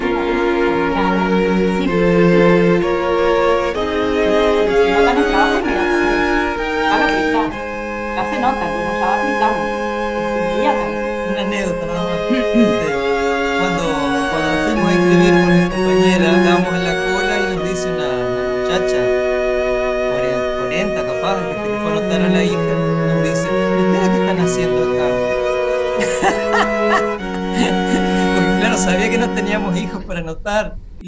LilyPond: <<
  \new Staff \with { instrumentName = "violin" } { \time 4/4 \tempo 4 = 64 ais'2 c''4 cis''4 | dis''4 f''8 fis''8 gis''4 g''4 | gis''1~ | gis''8. dis''4 f''4 fis''4 gis''16~ |
gis''8. ais''8 gis''8 fis''4 dis''4~ dis''16~ | dis''1 | cis''2 dis''2 | e''4 fis''2. | }
  \new Staff \with { instrumentName = "violin" } { \time 4/4 f'4 ais'4 a'4 ais'4 | gis'2 ais'2 | c''1~ | c''4.~ c''16 cis''2~ cis''16~ |
cis''2~ cis''8. b'4~ b'16~ | b'1~ | b'4 ais'4 b'2~ | b'4 ais'2. | }
  \new Staff \with { instrumentName = "viola" } { \time 4/4 cis'2 f'2 | dis'4 cis'8 dis'8 f'4 dis'4~ | dis'1~ | dis'8. gis'2 cis'8 dis'8 f'16~ |
f'8. fis'8 f'8 fis'2~ fis'16~ | fis'2. gis'4~ | gis'4 fis'2. | gis'4 cis'2. | }
  \new Staff \with { instrumentName = "cello" } { \time 4/4 ais4 fis4 f4 ais4 | c'4 cis'4 d'4 dis'4 | gis1~ | gis4.~ gis16 cis'4 ais4 f16~ |
f8. fis4 ais4 b4~ b16~ | b2~ b8 ais8 gis8 fis8 | e4 fis4 b,4 ais4 | gis4 fis2. | }
>>